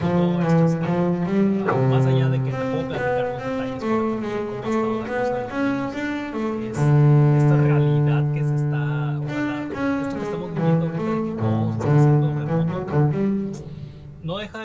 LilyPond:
\new Staff \with { instrumentName = "double bass" } { \time 4/4 \tempo 4 = 142 f4 e4 f4 g4 | c2 c'4 b4 | c'4 a4 gis4 a4 | b4 cis'4 d'4 a4 |
d1~ | d2 d'4 cis'4 | gis4 e4 a4 a,4 | d4. e8 fis8 d8 g4 | }